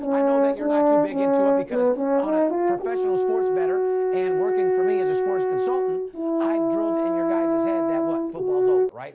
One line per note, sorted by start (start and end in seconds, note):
0.00 0.56 C#4
0.58 1.08 D4
1.08 1.64 C#4
1.70 1.95 B3
1.95 2.23 C#4
2.23 2.50 D#4
2.50 2.78 F4
2.80 6.13 F#4
6.13 8.36 E4
8.36 8.89 F#4